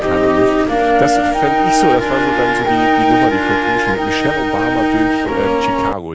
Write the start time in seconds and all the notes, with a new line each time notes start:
0.00 C4 D#4 G4 D#5
0.67 A#3 D4 A#4 F5
1.31 D#4 G5
1.98 D4 F4 G#5
2.64 D#4 G5
3.29 D4 F4 G#5
3.93 D#4 G5
5.26 A#3 C#4 A#5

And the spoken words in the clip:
kann und nicht. Das fände ich so, das war so dann so die, die Nummer, die Conclusion mit Michelle Obama durch ähm, Chicago.